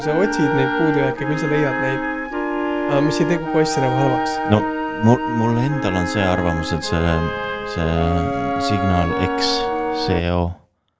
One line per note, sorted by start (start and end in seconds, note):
0.00 1.16 A#3
0.00 1.13 D4
0.00 1.13 A#4
0.00 1.14 G5
1.13 2.26 D#4
1.13 2.28 G#4
1.13 3.41 G#5
1.20 2.29 C4
2.29 3.41 D4
2.29 3.40 F4
2.29 5.67 A#4
3.40 6.80 D#4
3.40 5.67 D#4
3.40 4.56 G5
4.56 5.69 A#5
5.67 6.82 C4
5.67 6.80 G#4
5.67 7.93 G#5
6.81 7.96 G#3
6.81 9.05 G#4
6.81 7.94 C5
7.93 9.07 C#4
7.93 10.21 C#5
7.93 9.07 F5
9.05 10.20 A#3
9.05 9.62 C#4
9.05 10.20 F#5
9.66 10.21 D#4